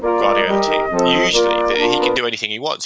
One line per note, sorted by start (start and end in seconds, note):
0.00 0.23 A#3
0.00 0.44 F4
0.00 0.90 A#4
0.00 0.45 D5
0.23 0.45 G#3
0.45 0.65 G3
0.45 0.89 G4
0.45 1.32 D#5
0.65 0.87 D#3
0.89 1.32 F3
0.89 1.31 C4
0.89 1.32 A4
1.31 1.97 A#3
1.31 1.74 F4
1.31 1.76 A#4
1.31 1.73 D5
1.73 2.17 D4
1.73 2.17 F4
1.73 2.17 A#4
1.99 2.17 B3